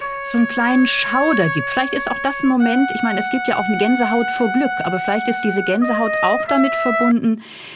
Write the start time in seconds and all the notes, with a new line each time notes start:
0.00 C#5
2.58 F#5
5.80 D#5
6.47 E5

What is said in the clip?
so einen kleinen Schauder gibt. Vielleicht ist auch das ein Moment, ich meine, es gibt ja auch eine Gänsehaut vor Glück, aber vielleicht ist diese Gänsehaut auch damit verbunden,